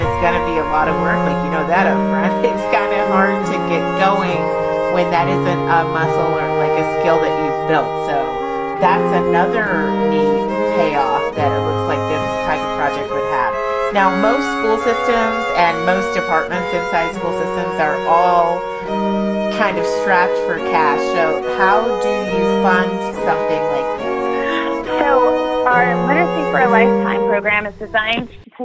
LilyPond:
<<
  \new Staff \with { instrumentName = "violin" } { \time 4/4 \tempo 4 = 70 cis''2. c''4 | cis''4 c''4 ais'2~ | ais'2~ ais'16 gis'4 ais'8.~ | ais'16 c''8 cis''8 dis''2~ dis''8 e''16~ |
e''16 fis''4 f''4 fis''4 f''8. | cis''2 dis''4 b'4 | cis''4 dis''2 b'4 | cis''4 dis''4 cis''2 | }
  \new Staff \with { instrumentName = "saxophone" } { \time 4/4 ais'4 gis'4 ais'4 gis'4~ | gis'2. g'4~ | g'2~ g'8. f'8 dis'8.~ | dis'4~ dis'16 gis'2 c''8.~ |
c''16 cis''2. b'8. | ais'2. gis'4 | fis'4. gis'8 ais'4 gis'4 | fis'8 e'8 dis'4 gis'4 ais'4 | }
  \new Staff \with { instrumentName = "trombone" } { \time 4/4 f'2 dis'2 | cis'4 dis'4 f'4 dis'4~ | dis'4.~ dis'16 cis'8 c'4 ais8.~ | ais16 gis8 ais8 c'2 gis'8.~ |
gis'2~ gis'16 fis'4.~ fis'16~ | fis'2 dis'2 | cis'4 b4 ais4 dis'4 | cis'4 b2 ais4 | }
  \new Staff \with { instrumentName = "double bass" } { \time 4/4 ais4 f4 g4 gis8 g8 | f4 dis4 cis4 dis4~ | dis2~ dis16 f4 g8.~ | g16 gis4 gis,4 gis4.~ gis16~ |
gis16 cis'4 b4 ais4 gis8. | fis2 g4 gis4 | ais4 b4 g4 gis4 | ais4 b4 f4 g4 | }
>>